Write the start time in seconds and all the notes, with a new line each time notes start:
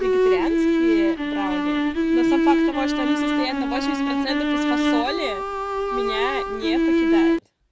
0.00 F#4
0.38 E4
1.17 D4
1.94 E4
2.72 D4
3.47 C#4
4.27 D4
5.05 G4
6.62 E4